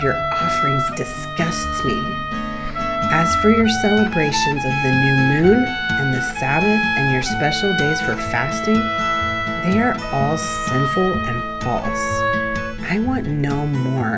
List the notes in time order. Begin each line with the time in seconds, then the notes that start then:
0.00 E5
0.91 D#5
2.74 E5
3.64 F#5
4.11 G#5
4.31 A5
4.56 G#5
5.43 F#5
6.34 G#5
7.25 F#5
8.17 E5
10.00 D#5
11.82 C#5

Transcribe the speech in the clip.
your offerings disgusts me. As for your celebrations of the new moon and the Sabbath and your special days for fasting, they are all sinful and false. I want no more